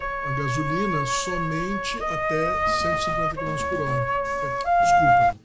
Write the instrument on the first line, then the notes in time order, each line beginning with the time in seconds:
flute
0.00 C#5
1.99 D#5
3.35 C#5
4.65 F5